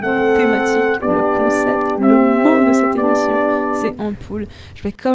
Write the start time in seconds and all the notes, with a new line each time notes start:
0.00 A3 C4 A4 F#5
1.00 B3 D4 G4 D5
1.98 C4 E5
2.96 B3 D4 D5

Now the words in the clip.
la thématique, le concept, le mot de cette émission, c'est ampoule. Je vais quand